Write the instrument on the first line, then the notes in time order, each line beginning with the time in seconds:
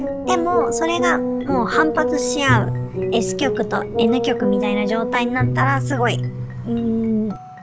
tuba
0.00 C#4
0.25 B3
0.51 A#3
0.96 B3
1.49 F#3
1.72 A#3
1.97 B3
2.47 B2
2.94 F#3
3.41 G#3
3.94 A#3
4.39 B3
5.39 B2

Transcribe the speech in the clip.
でも、それがもう反発し合う S 極と N 極みたいな状態になったらすごい、うーん、